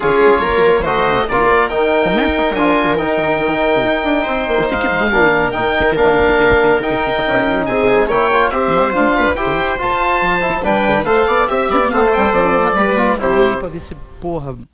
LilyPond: <<
  \new Staff \with { instrumentName = "oboe" } { \time 4/4 \tempo 4 = 141 cis''2 dis''4 d''4 | g''2 gis''4 g''4~ | g''2. f''4~ | f''4 g''4 f''2 |
g''2 gis''4 g''4 | e''4 f''4 g''4 a''4~ | a''4 g''4 f''4 e''4 | f''8 g''8 d''2 c''4 | }
  \new Staff \with { instrumentName = "viola" } { \time 4/4 gis'4 ais'4 c''4 ais'4~ | ais'1~ | ais'2 c''2 | ais'1~ |
ais'2 gis'4 cis''4 | c''4. b'8 c''2~ | c''4 b'4 c''8 d''8 e''8 d''8 | c''2 b'4 g'4 | }
  \new Staff \with { instrumentName = "trombone" } { \time 4/4 f'2 fis'4 f'4 | dis'2 f'4 dis'4~ | dis'1 | d'4 dis'4 d'2 |
dis'2. e'8 f'8 | g'4 f'4 g'4 f'4~ | f'8 e'8 d'4 a'4 g'4 | a'2 g'8 f'8 e'4 | }
  \new Staff \with { instrumentName = "bassoon" } { \time 4/4 cis'4 ais4 a4 ais4 | dis4 dis'4 d'4 dis'4 | dis4 dis'8 d'8 c'8 ais8 gis4 | ais4 dis4 ais2 |
dis'4 cis'4 c'4 ais4 | c'4 d'4 e'4 f'4 | f4 g4 a8 b8 c'8 b8 | a8 g8 f4 g4 c4 | }
>>